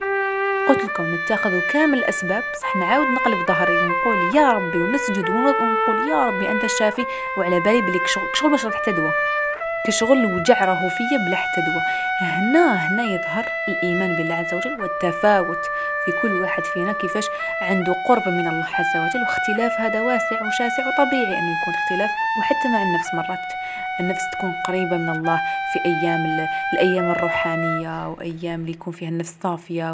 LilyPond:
\new Staff \with { instrumentName = "trumpet" } { \time 4/4 \tempo 4 = 69 g'4 d''2 c''4 | d''8 c''8 b'4 a'4 b'4 | c''2 d''4 e''4 | fis''2. e''4~ |
e''4 d''2. | e''8 fis''4 g''8 fis''8 e''4 fis''8~ | fis''8 gis''4 a''4 fis''4.~ | fis''4 g''2 e''4 | }